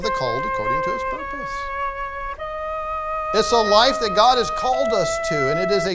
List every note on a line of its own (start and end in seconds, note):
0.02 1.18 C5
1.18 2.35 C#5
2.37 4.71 D#5
4.71 5.88 E5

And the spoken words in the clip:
the called according to his purpose. It's a life that God has called us to, and it is a